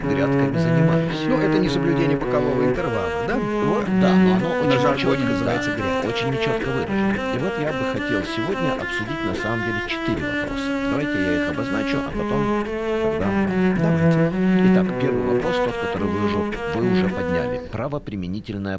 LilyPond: \new Staff \with { instrumentName = "cello" } { \time 4/4 \tempo 4 = 109 cis4 e4 dis4 cis4 | b,4 ais4 gis4 fis4 | b4 cis'4 d'8 c'8 ais8 a8 | ais8 g8 c'8 ais8 c'8 d'8 e'8 c'8 |
f'8 e'8 f'4 e'8 d'8 cis'4 | d'4 cis'4 gis4 a4 | g8 fis8 e4 fis4 b,4 | b8 ais8 gis4 ais8 fis8 b4 | }